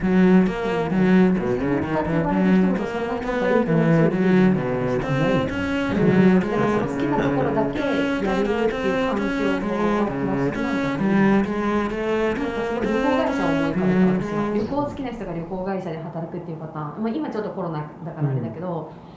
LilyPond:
\new Staff \with { instrumentName = "cello" } { \time 4/4 \tempo 4 = 131 fis4 ais4 fis4 b,8 cis8 | dis8 e8 fis4 ais4 b4 | e4 fis4 b,4 c'4 | cis'4 fis4 gis4 cis4~ |
cis4 cis'4 c'8 ais8 c'4 | cis'4 gis4 cis4 cis'4 | g4 gis4 a4 ais4 | c'4 cis'4 fis4 gis4 | }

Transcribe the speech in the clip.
と思う。で専門家って呼ばれる人ほどそんなになんか営業が強いイメージがない私は。うんないだろうね、うん。だからその 好きなところだけやれるっていう環境はプラスなんじゃない今？なんかすごい旅行会社を思い浮かべた私は。旅行好きな人が旅行会社で働くっていうパターン、まあ、今ちょっとコロナだからあれだけど、